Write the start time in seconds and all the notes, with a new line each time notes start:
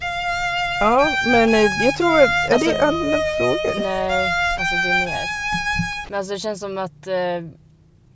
0.00 F5
0.97 G5
1.47 G#5
2.00 F5
2.50 D#5
4.08 F5
4.58 G5
5.06 G#5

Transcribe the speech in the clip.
Ja, men eh, jag tror att... Är Alltså- det alla frågor? Nej, alltså det är mer. Men alltså det känns som att eh,